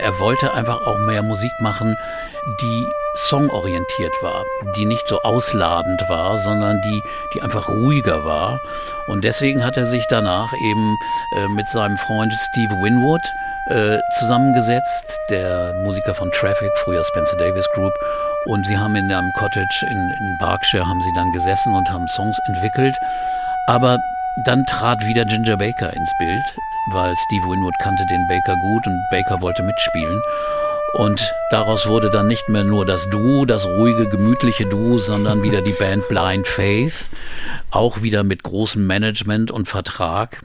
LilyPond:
\new Staff \with { instrumentName = "flute" } { \time 4/4 \tempo 4 = 52 c''8 d''8 e''4 d''4 c''4 | d''4 e''4 d''2 | dis''4 ais''4 g''2 | f''4 dis''4 d''2 |
g''2 a''8 g''8 fis''4~ | fis''2~ fis''8 g''8 a''4 | g''4 fis''8 e''8 d''4 e''8 d''8 | cis''4 d''8 cis''8 b'2 | }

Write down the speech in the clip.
Er wollte einfach auch mehr Musik machen, die songorientiert war, die nicht so ausladend war, sondern die, die einfach ruhiger war. Und deswegen hat er sich danach eben äh, mit seinem Freund Steve Winwood äh, zusammengesetzt, der Musiker von Traffic, früher Spencer Davis Group. Und sie haben in einem Cottage in, in Berkshire haben sie dann gesessen und haben Songs entwickelt. Aber dann trat wieder Ginger Baker ins Bild, weil Steve Winwood kannte den Baker gut und Baker wollte mitspielen. Und daraus wurde dann nicht mehr nur das Duo, das ruhige, gemütliche Duo, sondern wieder die Band Blind Faith. Auch wieder mit großem Management und Vertrag.